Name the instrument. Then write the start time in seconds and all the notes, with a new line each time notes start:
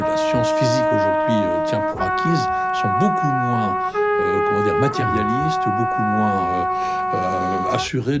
trombone
0.00 D#4
1.98 F#4
3.93 G#4
4.93 F#4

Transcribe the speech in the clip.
la science physique aujourd'hui tient pour acquises sont beaucoup moins comment dire matérialistes, beaucoup moins assurées